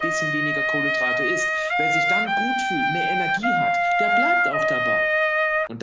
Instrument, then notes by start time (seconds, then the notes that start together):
trumpet
0.00 D#5
1.69 F5
2.26 G5
3.42 F5
4.52 D#5